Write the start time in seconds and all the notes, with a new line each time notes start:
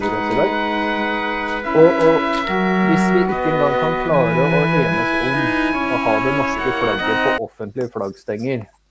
0.00 G#3 D#4 B4 F#5
1.61 C#4 E4 E5
2.44 F#3 F#4 A#4
3.27 B3 B4 D#5
4.10 E3 E4 G#5
4.95 E4
5.34 D#4
5.73 C#4 C#5
6.58 A#3 F#5
6.97 C4 D#4 D#5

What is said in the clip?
gir oss i dag. Og, og, hvis vi ikke engang kan klare å enes om å ha det norske flagget på offentlige flaggstenger,